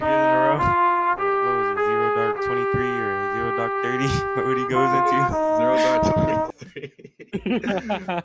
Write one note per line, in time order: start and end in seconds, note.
0.00 0.58 D#4
0.58 1.17 F4
1.18 1.76 G4
1.76 2.35 G#4
2.35 4.71 G4
4.73 5.31 F4
5.31 6.48 D#4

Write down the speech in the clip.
years in a row? What was it, zero dark twenty three or zero dark thirty? What would he goes into? Zero dark twenty three.